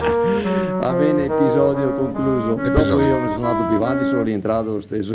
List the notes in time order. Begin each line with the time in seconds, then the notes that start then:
0.00 A#3
0.43 F#3
0.86 F3
1.27 D#3
1.72 C#3
2.13 G#3
2.55 C#4
2.96 D#4
3.42 E4
3.82 C#4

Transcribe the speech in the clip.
Va bene, episodio concluso. Episodio. Dopo io mi sono andato più avanti, sono rientrato lo stesso.